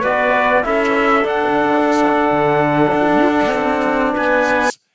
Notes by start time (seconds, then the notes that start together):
0.00 B3 F#4 B4 D5
0.62 C#4 E4 A4 E5
1.22 D4 F#5
2.31 D3
2.93 D4
3.54 C4
4.12 B3 B4 G#5